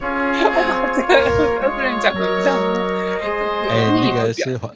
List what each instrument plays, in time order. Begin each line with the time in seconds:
0.00 bassoon C#4, trombone F4, oboe G#4, trumpet C#5
0.51 bassoon C4
1.07 bassoon A#3, oboe A#4
1.60 bassoon G#3, oboe C#5
2.13 bassoon F#3, trombone A#4, trumpet D#5
3.19 bassoon G#3, trombone G#4, oboe C5
3.75 trombone F#4